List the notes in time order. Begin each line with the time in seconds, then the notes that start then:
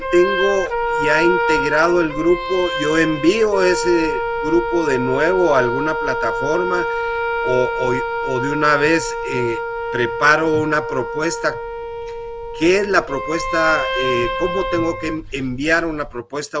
0.00 C5
0.69 A#4
2.08 C5
3.50 A#4
13.07 C5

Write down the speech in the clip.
tengo ya integrado el grupo? Yo envío ese grupo de nuevo a alguna plataforma o, o, de una vez eh, preparo una propuesta. ¿Qué es la propuesta? Eh, ¿Cómo tengo que enviar una propuesta